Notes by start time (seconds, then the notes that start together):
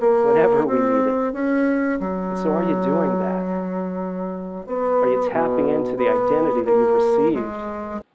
0.00 A#3
0.67 C4
1.32 C#4
1.99 F#3
4.66 B3
5.31 B2
5.96 B3
6.65 A#3
7.34 G#3